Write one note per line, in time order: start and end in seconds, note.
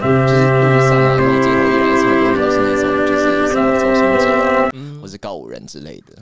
0.00 1.17 C3
0.00 1.18 C4
0.00 4.71 G4
0.00 1.18 E5
1.17 2.35 C4
1.17 2.33 E4
1.17 2.36 C5
2.33 3.51 B3
2.33 3.51 D4
2.33 3.54 D5
3.51 4.10 C4
3.51 4.70 C4
3.51 4.71 E5
4.12 4.70 B3